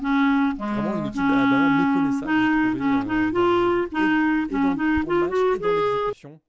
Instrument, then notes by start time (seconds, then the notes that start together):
clarinet
0.00 C#4
0.56 G#3
1.14 C#4
2.23 D#4
2.76 C#4
3.05 D#4
3.32 F4
3.91 D#4
4.49 C#4
4.75 D#4
5.06 F4
5.28 F#4
5.59 G#4